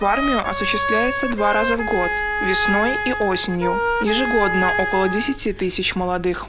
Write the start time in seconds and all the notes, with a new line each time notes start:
0.00 D#5
0.43 C#5
1.37 C5
1.77 G#4
3.60 A#4
4.05 G#4